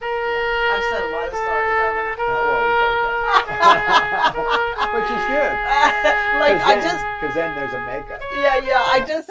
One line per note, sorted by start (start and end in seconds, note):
0.01 1.30 A#4
1.32 2.17 A4
2.17 3.45 A#4
3.45 4.32 G#4
4.33 4.76 A#4
4.76 8.20 G#4
8.20 8.63 C#5
8.63 9.06 C5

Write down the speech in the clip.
Yeah, I've said a lot of sorries, haven't I? Oh, well, we both have, which is good. like I just because then there's a makeup. Yeah, yeah. I just